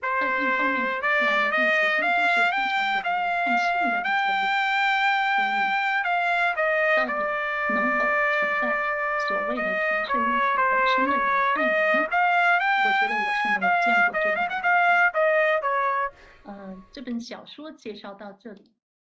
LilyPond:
\new Staff \with { instrumentName = "trumpet" } { \time 4/4 \tempo 4 = 119 c''2 d''4 dis''4 | f''4 g''4 f''2 | g''1 | f''4 dis''4 d''2~ |
d''2. dis''4 | cis''4 c''4 cis''4 dis''4 | f''4 g''4 gis''4 f''4 | dis''8 f''16 fis''16 f''4 dis''4 cis''4 | }